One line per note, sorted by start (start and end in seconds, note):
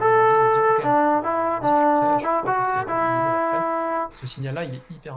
0.00 0.82 A4
0.82 1.23 D4
1.23 1.61 E4
1.61 2.22 D4
2.22 2.43 E4
2.46 2.87 F#4
2.87 4.10 E4